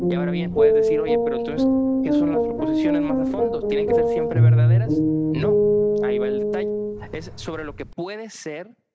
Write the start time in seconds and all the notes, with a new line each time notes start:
0.00 F3
0.55 A3
1.06 A#3
1.56 C4
2.06 D4
2.32 A#3
2.58 D#4
2.83 D4
3.08 C4
3.37 A#3
3.61 G#3
3.87 A#3
4.34 A#2
4.86 D#3
5.40 G#3